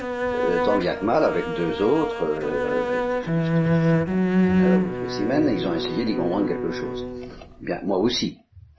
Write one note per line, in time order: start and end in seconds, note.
0.00 0.81 B3
0.81 2.41 A#3
2.41 3.22 B3
3.26 4.07 E3
4.07 4.84 F#3
4.84 7.28 B2